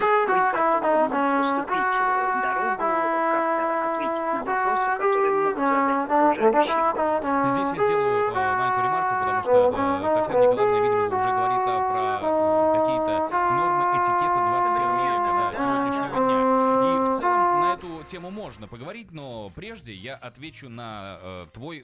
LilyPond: \new Staff \with { instrumentName = "trombone" } { \time 4/4 \tempo 4 = 108 gis'8 fis'8 e'8 dis'8 cis'4 fis'4~ | fis'4 e'2. | fis'4 g'4 cis'4 d'8 a16 d'16 | e'8 dis'8 cis'4 gis'4 fis'4~ |
fis'4 b8 cis'8 dis'8 b8 gis'4 | fis'2 dis'2 | f'1 | cis'4 c'2 f'4 | }